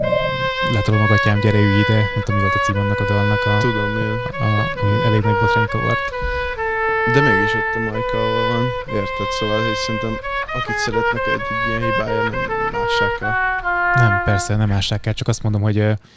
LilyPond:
\new Staff \with { instrumentName = "oboe" } { \time 4/4 \tempo 4 = 132 c''2 cis''4 b'4~ | b'4 cis''4 b'2~ | b'4. cis''4 b'4 ais'8~ | ais'8 cis''4 b'4 a'4.~ |
a'4. b'2 c''8~ | c''2~ c''8 cis''8 dis''8 gis'8 | ais'8 c''8 cis''4 c''8 ais'8 c''8 a'8 | ais'4 fis'4 f'2 | }